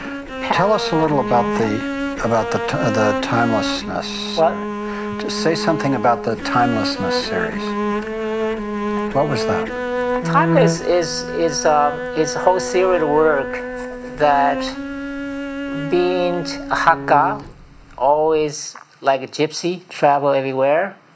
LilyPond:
\new Staff \with { instrumentName = "cello" } { \time 4/4 \tempo 4 = 110 cis'8 c'8 ais4 gis4 cis'4 | ais4 c'4 cis'4 gis4~ | gis2.~ gis8. cis'16~ | cis'8. b8 a8 gis4 a4 gis16~ |
gis8. a4 b4 e4 b16~ | b1~ | b2 c'4 cis'4~ | cis'2. cis4 | }